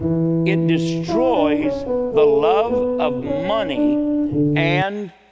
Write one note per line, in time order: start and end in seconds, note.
0.00 1.06 E3
1.08 1.34 E4
1.34 1.61 D4
1.62 1.86 C#4
1.86 2.12 B3
2.12 2.66 A3
2.68 3.22 B3
3.26 3.75 C#4
3.75 4.29 D4
4.31 4.82 D3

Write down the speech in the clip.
it destroys the love of money and